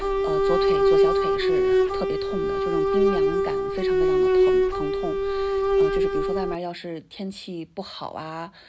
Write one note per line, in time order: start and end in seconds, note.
0.00 1.40 G4
1.40 1.87 F#4
1.88 3.76 G4
3.76 4.70 F#4
4.70 6.55 G4